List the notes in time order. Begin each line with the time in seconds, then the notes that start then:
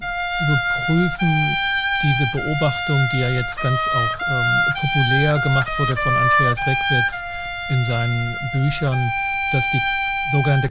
0.01 F5
1.19 G5
2.36 F5
3.56 D#5
4.19 F5
4.74 G5
5.35 F5
5.65 D#5
5.95 D5
6.56 G5
7.12 F5
8.91 G5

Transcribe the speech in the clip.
überprüfen, diese Beobachtung, die ja jetzt ganz auch ähm, populär gemacht wurde von Andreas Reckwitz in seinen Büchern, dass die sogenannte